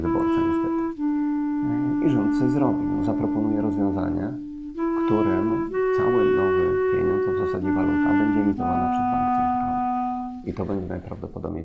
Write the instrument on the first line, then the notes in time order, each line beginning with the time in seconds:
clarinet
0.00 E4
0.94 D4
4.74 E4
5.70 F#4
7.59 D4
8.54 B3